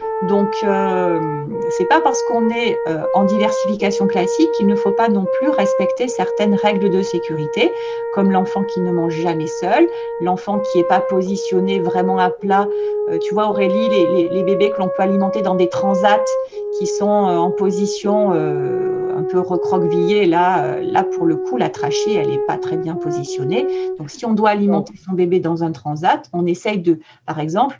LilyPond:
\new Staff \with { instrumentName = "horn" } { \time 4/4 \tempo 4 = 80 a'2 ais'2 | c''4 ais'2 c''4 | ais'1~ | ais'2 c''4 ais'4~ |
ais'8 gis'4. c''4 cis''4~ | cis''4 c''4 gis'2 | fis'2 gis'4 fis'4~ | fis'4 gis'4 fis'8 f'8 fis'4 | }